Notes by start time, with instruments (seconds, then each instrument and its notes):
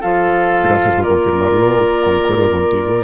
0.00 bassoon F3, clarinet F4, oboe A4, flute F5
1.02 bassoon A#3, oboe A#4, flute D5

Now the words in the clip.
Gracias por confirmarlo, concuerdo contigo